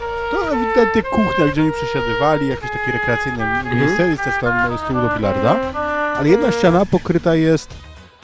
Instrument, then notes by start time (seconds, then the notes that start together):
oboe
0.00 A#4
0.51 A4
1.03 C5
1.56 A#4
2.61 G#4
3.38 G4
3.64 G#4
4.16 G4
4.43 F4
4.68 D#4
4.93 D4
5.21 C4
5.72 D4
6.26 A#3